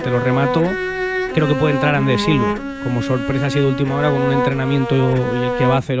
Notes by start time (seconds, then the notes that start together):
0.00 B3
0.66 F#4
1.30 C4
1.95 G#3
2.56 C#4
3.88 B3
4.52 A#3
5.17 B3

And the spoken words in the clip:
te lo remato, creo que puede entrar Andrés Silva. Como sorpresa ha sido última hora con un entrenamiento y el que va a hacer